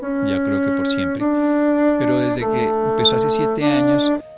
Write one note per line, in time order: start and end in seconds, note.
0.00 1.18 C#4
1.18 2.38 D4
2.39 3.59 A3
3.59 4.19 D4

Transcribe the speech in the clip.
ya creo que por siempre. Pero desde que empezó hace siete años